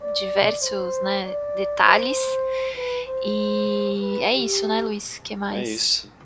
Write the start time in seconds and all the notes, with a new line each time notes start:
0.00 D5
0.62 C5
1.24 D5
1.83 C5
2.74 B4
3.06 C5
3.99 B4
4.32 G4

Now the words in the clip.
diversos né, detalhes. E é isso, né, Luiz? que mais? É isso.